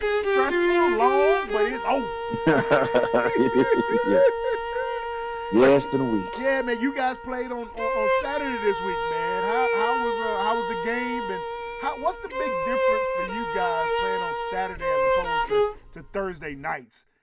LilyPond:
\new Staff \with { instrumentName = "violin" } { \time 4/4 \tempo 4 = 122 gis'8 g'8 f'4 g'4 gis'8 ais'8~ | ais'1~ | ais'1~ | ais'2.~ ais'8. c''16~ |
c''8. ais'2.~ ais'16~ | ais'1~ | ais'4 c''2 ais'4~ | ais'2 c''4 ais'8 gis'8 | }